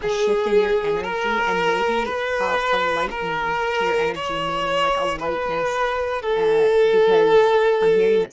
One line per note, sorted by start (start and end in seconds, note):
0.01 1.03 G#4
1.03 2.05 A#4
2.05 3.08 B4
3.10 4.14 A#4
4.15 5.18 C#5
5.19 6.22 B4
6.22 8.26 A4